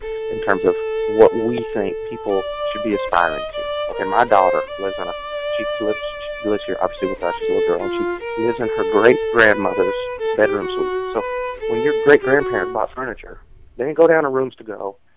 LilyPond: \new Staff \with { instrumentName = "violin" } { \time 4/4 \tempo 4 = 150 a'1~ | a'4.~ a'16 d''4. c''8 dis''16~ | dis''8. d''4 ais'4 c''4 d''16~ | d''1~ |
d''4. c''8 ais'8 a'4 f'8~ | f'8 ais'4 a'2 b'8~ | b'4. a'8 g'8 fis'4. | b'4 a'4. g'8 fis'4 | }